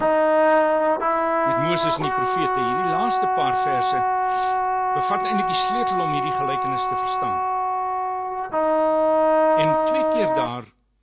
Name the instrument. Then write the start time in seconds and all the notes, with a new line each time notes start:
trombone
0.00 D#4
1.00 E4
2.01 F#4
8.51 D#4